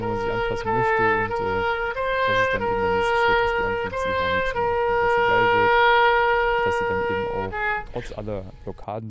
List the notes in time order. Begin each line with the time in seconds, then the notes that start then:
0.00 A#4
0.64 A4
1.29 A#4
1.95 C5
2.59 A#4
3.91 C5
4.54 A#4
7.51 G#4